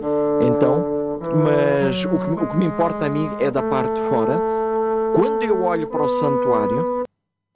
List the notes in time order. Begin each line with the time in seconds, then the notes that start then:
0.00 D3
1.19 E3
1.79 F#3
2.35 G#3
3.55 A3
5.89 B3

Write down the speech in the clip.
Então, mas o que, o que me importa a mim é da parte de fora. Quando eu olho para o santuário,